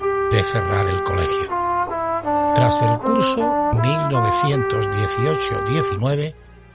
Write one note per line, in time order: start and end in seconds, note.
0.00 1.49 G4
1.49 1.86 F4
1.89 2.24 E4
2.24 2.99 D4
3.01 3.38 C4
3.38 3.75 D4
3.76 4.13 E4
4.13 4.50 F4
4.51 5.99 G4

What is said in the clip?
de cerrar el colegio. Tras el curso 1918-19